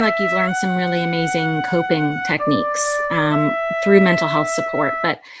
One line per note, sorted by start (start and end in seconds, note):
0.00 0.47 E5
0.47 2.34 F#5
2.39 3.31 D5
3.31 5.15 E5